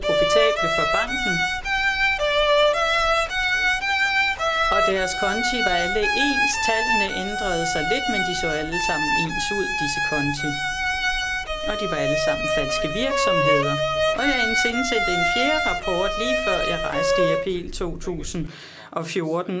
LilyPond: \new Staff \with { instrumentName = "violin" } { \time 4/4 \tempo 4 = 110 d''4 e''4 fis''4 g''4 | d''4 e''4 fis''4 g''4 | e''4 fis''2 gis''4 | a''4 fis''2. |
a''4 gis''2 fis''4~ | fis''4 dis''2. | cis''4 dis''4 fis''4 f''4~ | f''4 dis''2 cis''4 | }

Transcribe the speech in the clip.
profitable for banken. Og deres konti var alle ens. Tallene ændrede sig lidt, men de så alle sammen ens ud, disse konti og de var alle sammen falske virksomheder. Og jeg indsendte en fjerde rapport lige før jeg rejste i april 2014,